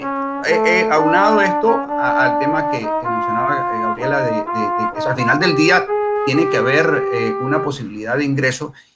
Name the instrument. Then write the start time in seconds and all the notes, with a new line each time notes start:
trombone
0.00 C#4
0.48 A3
0.97 D4
1.65 C#4
1.87 D4
2.81 D#4
3.04 F4
4.01 D#4
4.46 F4
4.93 D#4
5.17 F4
5.40 G4
5.87 G#4
6.32 G4